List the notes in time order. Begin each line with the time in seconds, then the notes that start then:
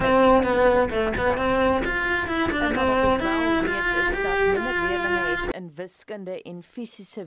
0.00 C4
0.43 B3
0.90 A3
1.17 B3
1.37 C4
1.84 F4
2.27 E4
2.51 D4
2.75 C4
3.19 E4
3.66 F4
4.13 G4
4.56 F4